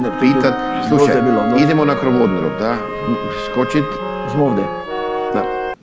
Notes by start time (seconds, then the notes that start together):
0.00 C4 D#4 D#5 G#5
0.45 F#5
0.87 C#4 G#4 C#5 F5
1.75 F#3 A#4 D#5
2.65 G#3 G#4 C5
3.97 F#3 G#5
4.44 F3 C#5
4.84 D#3 F#4 F#5
5.32 C5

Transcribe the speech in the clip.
Pitat, slušaj, je bilo, idemo na krovodni rok, da? Skočit, Smo ovdje. da.